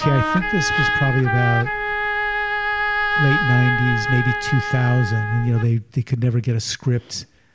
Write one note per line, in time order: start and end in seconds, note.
0.00 0.40 D#4
0.40 1.22 G#4
1.24 1.64 G4
1.64 5.65 G#4